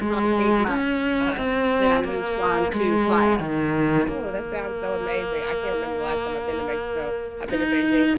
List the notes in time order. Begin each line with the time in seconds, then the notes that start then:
0.00 G#3
0.67 C#4
1.36 C4
2.04 A#3
2.72 G#3
3.39 D#3
4.07 A#3
7.50 D#4